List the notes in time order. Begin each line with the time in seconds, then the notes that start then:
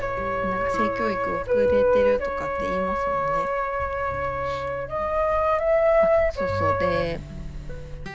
0.00 C#5
1.46 B4
2.19 C#5
4.88 D#5
5.59 E5
6.35 C#5